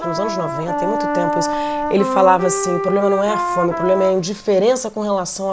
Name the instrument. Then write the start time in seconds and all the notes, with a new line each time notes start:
trombone
0.00 E4
0.66 D4
1.96 C4
2.38 G4
3.25 F4
3.70 E4